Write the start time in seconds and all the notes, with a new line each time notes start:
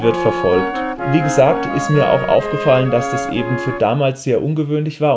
0.00 F3 F4 C#5 G#5
0.47 A#3 C#4 F#5
0.71 C4 D#4
0.96 C#4 F4 G#4 F5
1.18 C4 D#4
1.40 A#3 C#4 C#5 F#5
1.67 G#3 F5
1.91 F#3 A#4 D#5
2.38 G#3 G#4 C5
2.83 C#3 C#5 F5
3.34 F4 G#4 C#5